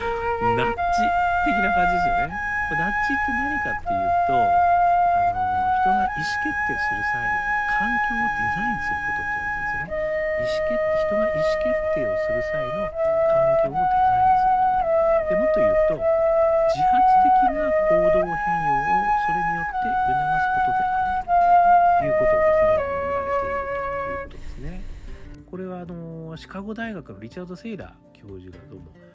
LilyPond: \new Staff \with { instrumentName = "flute" } { \time 4/4 \tempo 4 = 79 ais'4 f''2 gis''4~ | gis''4 f''2 fis''4 | gis''1~ | gis''4 dis''2.~ |
dis''4 e''4 fis''4. e''8 | dis''4 e''4 fis''4 dis''4 | gis''2 fis''2 | f''4 dis''4 cis''2 | }